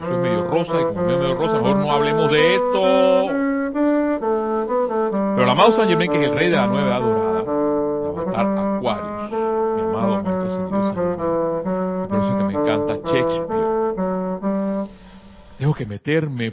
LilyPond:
\new Staff \with { instrumentName = "bassoon" } { \time 4/4 \tempo 4 = 129 f4. e8 f4 a8 g8 | a4 b4 c'4 cis'4 | d'4 a4 b8 a8 g4 | a4 d4 g4 a4 |
d4. e16 fis16 g4 gis4 | a4. g8 fis4 g8 f8 | e4 fis4 g4 d4 | e4 a4 fis4 g4 | }